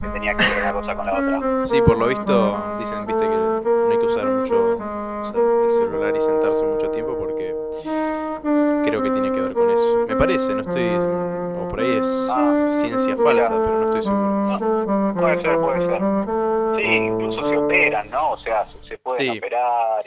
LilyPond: \new Staff \with { instrumentName = "bassoon" } { \time 4/4 \tempo 4 = 107 gis2 cis'8 c'8 ais8 gis8 | g8 gis4 a4 ais4 c'8 | ais8 gis4 ais4 dis4.~ | dis2 dis'4 d'4 |
c'4 ais4 c'4 f4~ | f4 c'4 d'4 c'8 ais8 | a4 g4 a8 g8 f8 e8 | f8 g8 a4 a,4 d4 | }